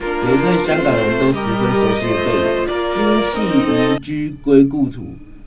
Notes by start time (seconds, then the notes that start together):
0.00 A#3 D4 F4 A#4
0.65 A3 C4 C5
1.32 G3 G4 A#4 D#5
1.98 A3 F4 C5
2.67 A#3 A#4 D5
3.32 C4 D#4 D#5
3.65 A4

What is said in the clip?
有一对香港人都十分熟悉的对联：“今夕吾居归故土，